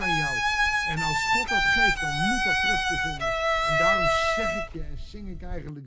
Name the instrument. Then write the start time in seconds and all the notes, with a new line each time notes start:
violin
0.00 G#5
0.96 A5
1.48 G5
1.96 F#5
3.20 E5